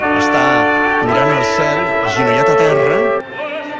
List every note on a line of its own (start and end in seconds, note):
0.00 1.08 D4
0.00 1.06 F#4
0.00 2.15 A4
0.00 1.06 D5
1.06 2.16 C#4
1.06 2.14 E4
1.06 3.20 E5
2.14 3.21 A3
2.14 2.68 A4
2.14 3.21 C#5
2.68 3.21 G4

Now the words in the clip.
està mirant al cel, agenollat a terra,